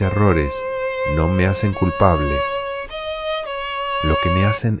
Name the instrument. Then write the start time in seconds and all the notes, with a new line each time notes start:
violin
0.01 C5
1.72 C#5
2.90 D#5
3.45 C#5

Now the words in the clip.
errores no me hacen culpable. Lo que me hacen